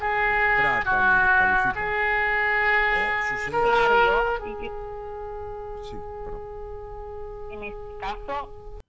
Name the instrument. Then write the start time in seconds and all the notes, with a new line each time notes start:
oboe
0.00 G#4
0.85 F#4
1.75 G#4
3.52 A#4
4.39 G#4